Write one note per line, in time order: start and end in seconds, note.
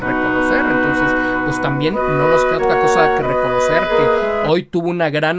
0.00 1.91 B2
0.00 1.94 D#4
0.00 1.94 F#4
0.00 1.93 B4
1.91 2.55 B3
1.91 3.86 F#4
1.91 2.57 B4
1.91 2.58 D#5
2.57 3.22 A#3
2.57 3.21 C#5
2.57 3.21 F#5
3.21 3.87 B3
3.21 4.50 B4
3.21 4.15 D#5
3.86 4.21 A#3
3.86 4.50 G#4
4.15 4.50 G#3
4.15 4.47 E5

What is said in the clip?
reconocer. Entonces, pues también no nos queda otra cosa que reconocer que hoy tuvo una gran